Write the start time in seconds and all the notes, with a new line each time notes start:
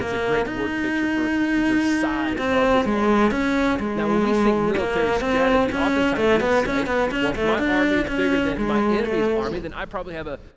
0.00 A#3
0.46 D#4
2.37 C4
2.84 G#3
3.31 C#4
3.79 G#3
4.77 A#3
5.20 C4
5.71 C#4
6.16 A3
6.40 B3
6.66 C#4
6.86 B3
7.10 C#4
7.35 A3
7.58 D4
8.07 C#4
8.57 G#3
9.03 A3